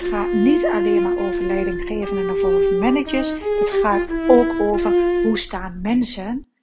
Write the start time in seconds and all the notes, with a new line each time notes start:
0.00 F4
2.02 G4
3.05 D#4
3.41 G#4
3.71 G4
3.90 F4
4.08 E4
4.72 F4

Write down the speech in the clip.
gaat niet alleen maar over leidinggevenden of over managers. Dat gaat ook over hoe staan mensen